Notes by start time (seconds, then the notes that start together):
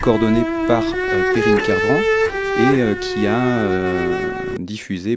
0.01 E4
0.92 F#4
1.34 G#4
1.60 A4
2.29 G4
2.74 F#4